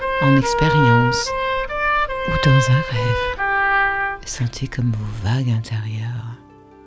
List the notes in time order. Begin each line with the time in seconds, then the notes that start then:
0.00 C5
0.42 A#4
1.25 C5
1.68 D5
2.08 C5
2.94 B4
3.37 G4